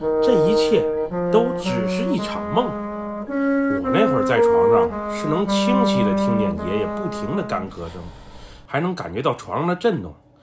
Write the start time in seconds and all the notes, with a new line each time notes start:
0.00 D#3
1.09 F3
1.63 F#3
2.16 G#3
3.27 C#4
3.82 C4
4.33 A#3
4.89 G#3
5.45 G3
6.56 G#3